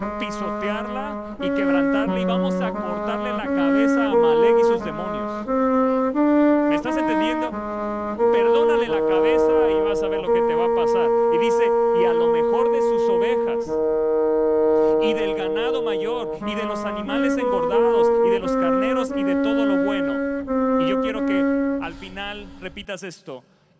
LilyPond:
\new Staff \with { instrumentName = "bassoon" } { \time 4/4 \tempo 4 = 88 gis2 cis'4 fis4 | gis4 cis'4 ais4 gis4 | c'4 d'4 dis'4 gis4 | ais4 dis2 ais4~ |
ais1 | dis1 | gis4 cis'8 b8 ais4 c'4 | cis'2 c'4 cis'4 | }